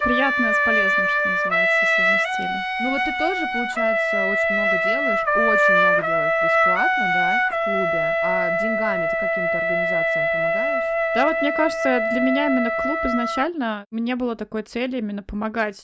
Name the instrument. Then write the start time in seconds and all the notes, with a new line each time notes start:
trumpet
0.00 D5
1.50 E5
2.24 F#5
3.75 E5
5.25 D5
6.02 E5
6.75 F#5
7.51 E5